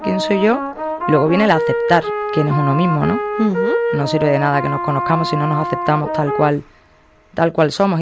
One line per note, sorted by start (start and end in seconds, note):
0.00 0.50 D#4
0.50 0.75 C#4
0.76 1.00 D#4
1.00 1.25 F4
1.27 1.51 C#4
1.51 2.02 A#4
2.02 2.49 G#4
2.49 3.00 F4
3.00 3.51 G#4
3.53 4.01 A#4
4.01 4.52 D#4
4.52 6.03 F4
6.05 6.26 D#4
6.26 6.51 G#4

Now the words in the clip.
¿Quién soy yo? Y luego viene el aceptar quién es uno mismo, ¿no? No sirve de nada que nos conozcamos si no nos aceptamos tal cual, tal cual somos.